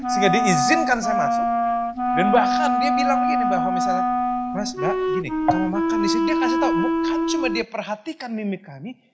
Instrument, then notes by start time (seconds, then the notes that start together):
clarinet
0.00 B3
0.99 A#3
1.94 B3
4.74 F#4
5.26 D#4
5.71 E4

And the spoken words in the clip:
Sehingga dia izinkan saya masuk. Dan bahkan dia bilang begini bahwa misalnya, Mas, Mbak, gini, kamu makan di sini. Dia kasih tahu, bukan cuma dia perhatikan mimik kami,